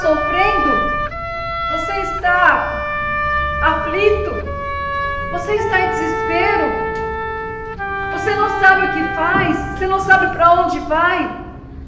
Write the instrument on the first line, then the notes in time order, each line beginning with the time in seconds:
oboe
0.00 D5
1.10 E5
2.24 D5
4.44 C#5
5.55 A4
7.77 G4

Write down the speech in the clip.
sofrendo? Você está aflito? Você está em desespero? Você não sabe o que faz, você não sabe para onde vai.